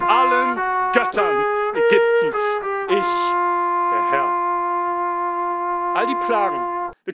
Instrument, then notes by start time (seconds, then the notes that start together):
trombone
0.00 F4
0.56 F#4
1.16 G#4
1.74 A#4
2.32 G#4
2.61 G4
2.89 F4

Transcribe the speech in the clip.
allen Göttern Ägyptens. Ich, der Herr. All die Plagen. Wir